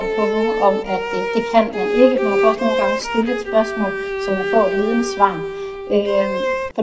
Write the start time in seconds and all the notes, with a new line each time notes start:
0.00 A4
0.84 A#4
1.72 G#4
2.17 G4
2.58 C5
3.03 A#4
3.25 G#4
3.44 G4
6.05 C5